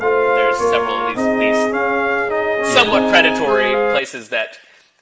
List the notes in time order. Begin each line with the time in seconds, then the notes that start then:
0.00 A3 F4 C5 F5
0.58 A#3 A#4 C#5
1.15 C4 D#4 G#4 D#5
1.70 C#4 F5
2.28 D#4 D#5
2.59 C#4
2.85 C4 D#4 G#5
3.44 G#3 G#4 C5
3.72 F5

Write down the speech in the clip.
there's several of these these somewhat predatory places that